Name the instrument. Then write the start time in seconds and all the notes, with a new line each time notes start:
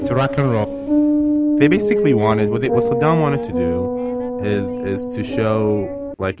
tuba
0.00 C#4
0.86 D4
1.75 G#3
2.67 A#3
3.51 B3
5.30 C#4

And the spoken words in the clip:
to rock and roll. They basically wanted what, they, what Saddam wanted to do is is to show like